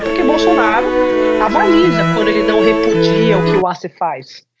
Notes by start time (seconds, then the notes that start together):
0.00 A3 E4 A4 C#5
0.73 B3 D#4 F#4 B4
1.10 A3
1.47 G#3 E4 B4 E5
1.83 E3
2.18 A3 C#5
2.55 A4
2.93 E3 B4
3.29 G#4
3.45 D4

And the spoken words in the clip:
Porque Bolsonaro avaliza quando ele não repudia o que o ACE faz.